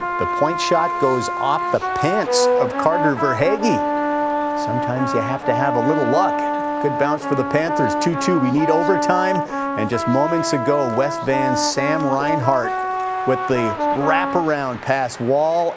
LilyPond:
\new Staff \with { instrumentName = "trombone" } { \time 4/4 \tempo 4 = 133 f'1 | fis'4 b4 cis'8 d'8 e'8 cis'8 | d'2. cis'4 | d'1 |
cis'4 d'4 cis'4 d'4~ | d'4 cis'4 e'2~ | e'4 d'4 cis'4 d'8 e'8 | fis'2 e'8 d'8 cis'4 | }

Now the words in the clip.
The point shot goes off the pants of Carter Verhaeghe. Sometimes you have to have a little luck. Good bounce for the Panthers. 2 2. We need overtime. And just moments ago, West Van's Sam Reinhart with the wraparound pass Woll.